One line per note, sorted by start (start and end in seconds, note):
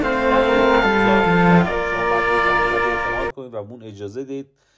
0.00 0.82 A3
0.00 0.83 C4
0.00 0.45 C5
0.00 1.65 F5
0.46 0.82 A#4
0.82 1.24 G3
0.82 3.29 F4
0.82 1.64 A4
1.25 1.66 F3
1.65 3.30 A#3
1.65 3.30 A#4
1.65 3.29 D5